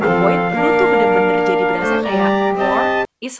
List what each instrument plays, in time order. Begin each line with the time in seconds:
0.00 double bass F3, saxophone C4, clarinet A4, trumpet F5
0.52 double bass A#3, saxophone D4, clarinet A#4
1.79 double bass A3, clarinet C5
2.02 double bass G3, saxophone G4, clarinet D5, trumpet A#5
2.55 double bass C4, clarinet D#5, trumpet A5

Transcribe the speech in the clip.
the point lu tuh bener-bener jadi berasa kayak more is